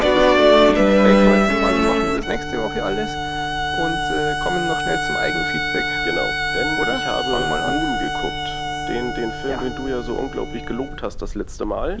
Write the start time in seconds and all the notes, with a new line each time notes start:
0.00 B3 D4 F#4 D5
0.37 A3
0.75 G3 B4 E5
1.46 A3 C#4 A4
2.19 D3 D4 F#5